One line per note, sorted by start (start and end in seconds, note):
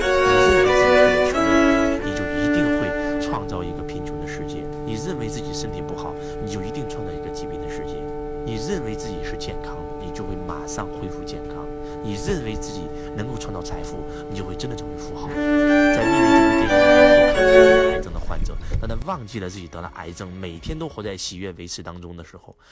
0.00 0.67 A#3
0.00 1.34 F#4
0.00 0.67 C#5
0.00 0.63 F#5
0.63 1.32 B3
0.63 1.34 B4
0.63 1.30 D5
1.32 1.98 C#4
1.32 1.99 E4
1.32 16.68 A4
1.32 1.99 E5
1.99 15.99 D4
1.99 3.33 D4
1.99 15.66 F#5
3.33 15.33 D3
15.34 16.00 D4
15.68 16.00 G5
16.00 16.67 C#4
16.00 16.69 E4
16.00 16.65 A5
16.65 17.34 B3
16.65 17.35 D4
16.65 17.35 D5
16.65 17.32 G5
17.34 18.01 A3
17.34 18.02 F#4
17.34 18.02 C#5
17.34 18.00 F#5